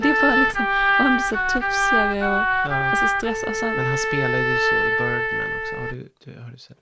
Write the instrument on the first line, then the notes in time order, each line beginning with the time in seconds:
oboe
0.01 A4
0.54 G4
1.33 F#4
1.59 G4
2.19 F#4
2.69 G4
3.24 A4